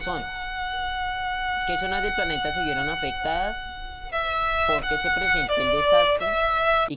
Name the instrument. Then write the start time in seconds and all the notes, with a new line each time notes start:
violin
0.00 F#5
4.12 E5
4.82 F#5
5.48 D5
6.20 E5